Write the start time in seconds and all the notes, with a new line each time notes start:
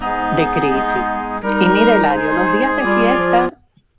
0.00 G#2 B3 D#4 G#4
0.72 G#3
1.41 G3 D#4 A#4
2.09 G#3 C5
2.15 G#4
2.77 G3 F4 D5
3.15 F3